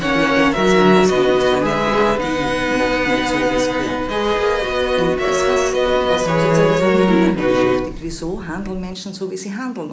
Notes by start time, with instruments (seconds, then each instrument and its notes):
0.00 cello A#3, viola C#4, violin C#5 F#5
0.53 cello F#3, viola F#4, violin A#4 E5
1.08 cello B3, violin B4 D#5
1.61 cello G#3, viola G#4, violin E5
2.16 cello B3, viola D#4, violin F#5
4.08 cello G#3, viola G#4, violin D#5
4.36 cello A#3
4.61 viola F#4
4.67 cello B3
5.17 cello A#3, violin C#5 E5
5.72 cello B3, violin B4 D#5
6.25 cello E3, viola G#4, violin C#5
6.80 cello F#3, viola F#4, violin A#4
7.09 viola E4
7.36 cello B2, viola D#4, violin F#4 B4